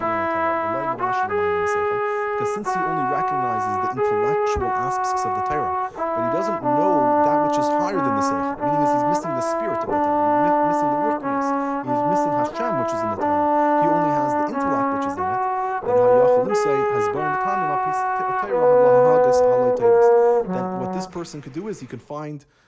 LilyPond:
\new Staff \with { instrumentName = "trombone" } { \time 4/4 \tempo 4 = 91 e'4. fis'8 gis'2 | fis'2 gis'4 fis'4~ | fis'4 e'4 d'2 | cis'4 d'4 e'4 d'4~ |
d'4 cis'4 d'4 e'4 | d'2 cis'4 fis'4 | b4 gis'4 fis'2 | b2 ais4 fis4 | }